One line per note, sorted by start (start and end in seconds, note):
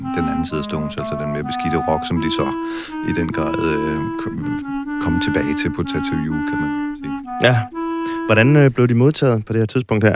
0.00 0.47 C4
0.47 0.94 G#3
0.95 1.41 A3
1.41 2.12 B3
2.12 2.83 E4
2.87 3.29 D#4
3.29 4.36 E4
4.38 4.60 D4
4.60 4.84 C#4
4.84 5.79 D4
5.80 6.27 C#4
6.27 6.97 D4
6.97 7.21 C#4
7.22 7.69 B3
7.71 8.66 E4